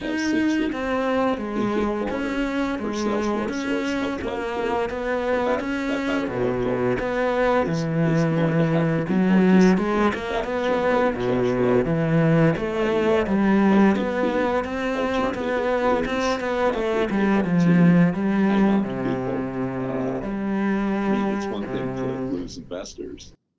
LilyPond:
\new Staff \with { instrumentName = "cello" } { \time 4/4 \tempo 4 = 86 dis'4 c'4 gis4 cis'4 | gis4 cis'4 ais4 b4 | cis'4 b,4 b4 e4~ | e4 fis4 gis8 ais8 b4 |
b,4 e4 a4 g4 | b4 c'4 b4 c'8 b8 | a8 g8 f4 g4 c4~ | c4 g2 c4 | }